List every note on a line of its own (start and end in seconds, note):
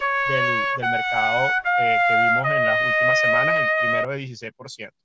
0.00 0.80 C#5
0.81 1.62 F#5
1.64 2.43 F5
2.43 4.05 D#5